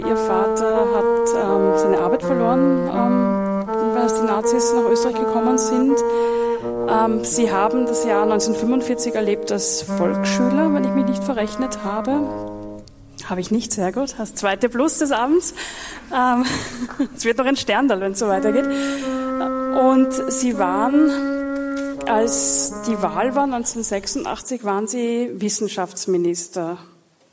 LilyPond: \new Staff \with { instrumentName = "bassoon" } { \time 4/4 \tempo 4 = 82 a4 ais4 dis4 f4 | g4 a4 ais4 a4 | ais4 ais,4 dis2~ | dis4. g2 gis8~ |
gis8 gis,4 cis2~ cis8~ | cis1~ | cis4 cis'4 c'2 | cis'2 cis4 gis4 | }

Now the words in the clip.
Ihr Vater hat ähm, seine Arbeit verloren, ähm, als die Nazis nach Österreich gekommen sind. Ähm, Sie haben das Jahr 1945 erlebt als Volksschüler, wenn ich mich nicht verrechnet habe. Habe ich nicht, sehr gut. Das zweite Plus des Abends. Ähm, es wird noch ein Sterndal, wenn es so weitergeht. Und Sie waren als die Wahl war 1986, waren Sie Wissenschaftsminister.